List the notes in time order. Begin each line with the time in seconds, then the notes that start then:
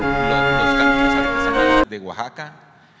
0.00 C#3 C#4 G#4 F5
0.62 C#4
1.23 A#3 C#5
1.52 D#4 C5 F#5